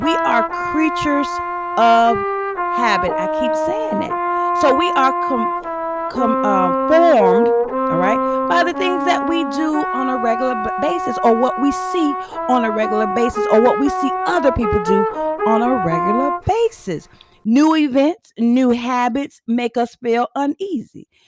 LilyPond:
\new Staff \with { instrumentName = "trombone" } { \time 4/4 \tempo 4 = 117 e'4 f'2. | g'4 f'4 dis'2 | f'2. e'4 | c'2 ais4 c'4~ |
c'4 cis'2 fis'4~ | fis'1 | e'4 fis'4 gis'4 fis'4 | e'8 gis'8 a'8 dis'8 gis'8 fis'8 f'4 | }